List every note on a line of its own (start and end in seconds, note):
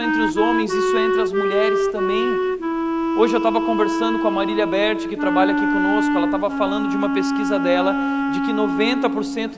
0.00 0.32 D#4
0.33 0.65 E4
0.66 1.30 F#4
1.30 1.93 G4
1.93 2.57 F#4
2.58 5.15 E4
5.15 6.44 D4
6.45 9.51 C#4